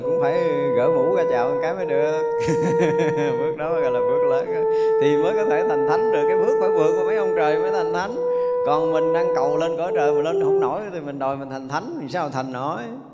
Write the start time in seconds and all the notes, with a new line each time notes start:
0.00 B4
1.79 A#4
3.60 B4
4.45 A4
8.04 B4
9.85 A4
10.28 G4